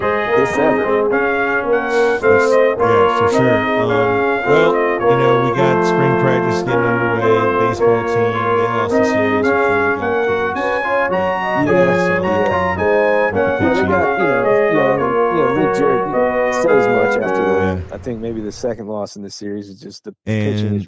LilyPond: <<
  \new Staff \with { instrumentName = "trumpet" } { \time 4/4 \tempo 4 = 108 dis''2 f''4 fis''4 | f''8 dis''8 cis''4 dis''4 f''4~ | f''8 dis''8 cis''4 c''2 | ais'4 c''4 cis''2 |
dis''4 f''4 fis''4 gis''4 | ais''4 gis''4 ais''4 gis''4 | fis''4 f''4 dis''4 cis''4~ | cis''4 dis''4 f''4 fis''4 | }
  \new Staff \with { instrumentName = "horn" } { \time 4/4 c''8 ais'8 gis'2 ais'4 | c''4 ais'4. gis'4. | f'1~ | f'2. ais'4~ |
ais'8 gis'4. ais'4 b'8 cis''8~ | cis''8 dis''8 cis''2 c''4 | cis''8 dis''8 gis'8 cis''4 c''8 ais'4~ | ais'4 b'2 ais'4 | }
  \new Staff \with { instrumentName = "trombone" } { \time 4/4 gis'4 dis'8 c'8 cis'2 | c'4 f'4 dis'4 cis'4 | c'4 ais4 a2 | cis'4 c'4 ais4 f'4 |
dis'4 cis'4. fis'4 f'8 | fis'4 gis'4 fis'8 f'8 dis'4 | cis'8 dis'8 f'16 fis'16 gis'4 fis'8 f'4 | fis'2 gis'8 b8 cis'4 | }
  \new Staff \with { instrumentName = "tuba" } { \time 4/4 gis8 ais8 c'8 gis8 cis'4 ais4 | a4 ais4 c'4 cis'4 | a4 ais4 f2 | ais4 a4 ais2 |
c'4 cis'4 ais4 cis'4 | fis4 f4 fis4 gis4 | ais8 c'8 cis'4 gis4 ais4 | fis4 b4 gis4 fis4 | }
>>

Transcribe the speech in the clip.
if ever, That's yeah for sure. Um, well, you know, we got spring practice getting underway. The baseball team they lost the series with Florida Gulf Coast, but you Yeah, kinda saw that yeah. coming with the pitching. yeah, they got you know, you know, you know, Link Jarrett said as much after the. Yeah. I think maybe the second loss in the series is just the pitching and is